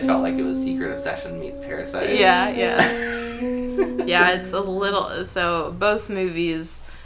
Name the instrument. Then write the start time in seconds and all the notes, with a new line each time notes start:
tuba
0.00 C4
0.83 C#4
2.10 B3
2.54 A#3
3.38 B3
4.20 F#3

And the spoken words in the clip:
felt like it was Secret Obsession meets Parasite. yeah, yeah, yeah. It's a little so both movies.